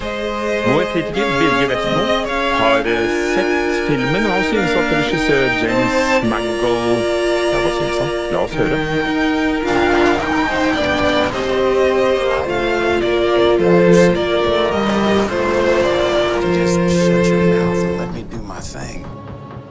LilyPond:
<<
  \new Staff \with { instrumentName = "violin" } { \time 4/4 \tempo 4 = 106 dis''2 f''4 dis''4 | f''4 gis''2 g''4 | f''4 g''4 a''4 ais''4~ | ais''2. g''4~ |
g''4 f''4 g''2 | dis''2 f''4 d''4 | c''4 d''4 dis''4 c''4 | d''4 c''2. | }
  \new Staff \with { instrumentName = "violin" } { \time 4/4 c''2 cis''4 dis''4 | cis''4 ais'2.~ | ais'2 c''4 d''4~ | d''2. ais'4~ |
ais'2~ ais'8 c''8 d''4 | c''2. ais'4 | a'4 ais'2 c''4~ | c''8 ais'4. a'2 | }
  \new Staff \with { instrumentName = "viola" } { \time 4/4 gis'1~ | gis'4 f'2 dis'4 | ais4 dis'2 f'4~ | f'2. dis'4~ |
dis'4 f'4 dis'4 d'4 | g'2 f'2~ | f'2 g'4 f'4~ | f'1 | }
  \new Staff \with { instrumentName = "cello" } { \time 4/4 gis2 cis'4 c'4 | cis'4 d'2 dis'4 | d'4 dis'4 c'4 ais4~ | ais2. dis4 |
dis'4 d'4 dis'4 b4 | c'4. ais8 a4 ais4 | f4 ais8 a8 g4 a4 | ais4 f2. | }
>>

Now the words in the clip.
Vår kritiker Birge Vestmo har eh, sett filmen, og han synes at regissør James Mangold Ja, hva synes han? La oss høre. I will put you in the driver's seat at Le Mans. You just shut your mouth and let me do my thing.